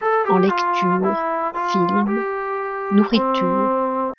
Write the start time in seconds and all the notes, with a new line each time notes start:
0.01 A4
0.25 G4
0.48 F4
1.03 E4
1.54 F4
2.07 G4
3.14 C4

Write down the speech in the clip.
en lecture, film, nourriture,